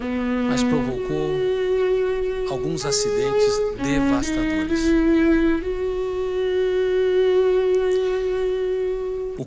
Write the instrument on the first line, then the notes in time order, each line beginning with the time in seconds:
viola
0.00 B3
0.92 F#4
2.80 G#4
3.78 C#4
4.21 D#4
4.69 E4
5.62 F#4